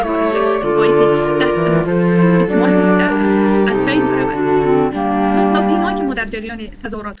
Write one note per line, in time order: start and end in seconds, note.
0.00 0.61 A3
0.00 0.31 E4
0.00 0.64 C#5
0.00 0.33 E5
0.31 0.61 G4
0.31 1.86 D5
0.61 1.54 D3
0.61 2.14 F4
0.61 1.23 A4
1.23 1.85 A#4
1.55 1.85 E3
1.85 2.46 F3
1.85 3.08 A4
1.85 2.47 C5
2.17 2.47 E4
2.46 3.07 F#3
2.46 3.69 D4
2.46 3.08 D5
3.08 3.70 G3
3.08 4.32 G4
3.08 3.68 A#4
3.68 4.29 C3
3.68 4.30 D#4
3.68 4.91 A4
4.29 4.91 D3
4.29 4.61 D4
4.29 4.90 F#4
4.61 4.92 C4
4.90 6.15 G3
4.90 6.16 A#3
4.90 6.13 D4
4.90 6.15 G4